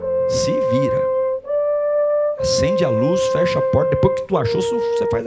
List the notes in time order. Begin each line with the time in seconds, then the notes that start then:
0.00 C5
1.44 D5
2.37 C5
4.30 A#4